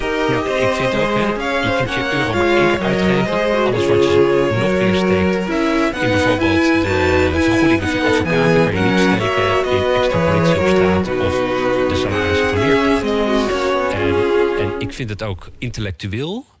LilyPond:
<<
  \new Staff \with { instrumentName = "violin" } { \time 4/4 \tempo 4 = 129 dis''2. f''4 | fis''4 f''4 dis''2 | cis''2.~ cis''8. e''16~ | e''8. fis''4 gis''4 a''4 gis''16~ |
gis''8. fis''4 gis''4 fis''4 e''16~ | e''8. dis''4 cis''2 b'16~ | b'2 fis''4 e''4 | dis''4 cis''4 gis'2 | }
  \new Staff \with { instrumentName = "violin" } { \time 4/4 ais'4 c''2 cis''8 c''8 | cis''2~ cis''8. ais'16 c''4 | gis'4.~ gis'16 ais'2~ ais'16~ | ais'8. b'2.~ b'16~ |
b'4~ b'16 a'8 gis'4 ais'4 cis''16~ | cis''8. b'2 ais'4 fis'16~ | fis'2 gis'2~ | gis'8 fis'4. f'2 | }
  \new Staff \with { instrumentName = "viola" } { \time 4/4 g'2 gis'2 | cis'8 dis'8 f'4 ais'4 gis'8 fis'8 | f'4.~ f'16 fis'2 e'16~ | e'8. dis'4 e'4 fis'4 e'16~ |
e'8. dis'4 b4 cis'4 fis'16~ | fis'4.~ fis'16 gis'4 fis'4 dis'16~ | dis'2. cis'4 | c'4 cis'2. | }
  \new Staff \with { instrumentName = "cello" } { \time 4/4 dis'4 c'4 gis4 cis'4 | ais4 gis4 fis4 gis4 | cis4.~ cis16 fis2 cis'16~ | cis'8. b4 e'4 dis'4 e'16~ |
e'8. b4 e4 fis4 ais16~ | ais8. b4 e4 fis4 b,16~ | b,2 c'4 cis'4 | gis4 ais8 b8 cis'2 | }
>>